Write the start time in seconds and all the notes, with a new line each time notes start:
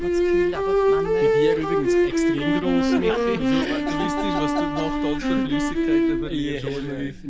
0.00 F4
0.55 G4
1.05 A4
1.62 G4
1.84 F4
2.12 E4
2.38 D4
2.62 C4
3.01 A3
3.14 A#3
3.39 C4
3.66 D4
5.21 C4
5.51 D4
5.74 E4